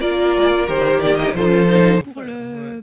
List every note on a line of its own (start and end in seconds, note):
0.00 0.68 A#3
0.00 0.66 F4
0.00 1.35 A#4
0.00 0.67 D5
0.66 1.33 D#3
0.66 1.34 G4
0.66 1.00 C5
1.00 1.15 D5
1.15 1.32 D#5
1.33 2.01 F3
1.33 1.68 F4
1.33 2.01 A4
1.33 2.01 C5
1.68 2.01 D#4